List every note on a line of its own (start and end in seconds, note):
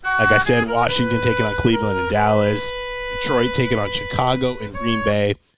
0.03 0.44 F#4
0.44 0.66 G#4
0.66 0.87 A#4
0.87 1.72 B4
1.72 2.13 A#4
2.13 4.70 B4
4.73 5.13 C#5